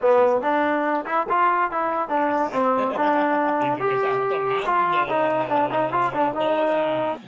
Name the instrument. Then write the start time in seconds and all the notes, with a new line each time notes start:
trombone
0.01 B3
0.41 D4
1.05 E4
1.29 F4
1.71 E4
2.09 D4
2.52 C4
2.97 D4
3.79 G4
4.65 F4
5.08 D#4
5.48 D4
5.70 D#4
5.91 F4
6.13 D4
6.34 D#4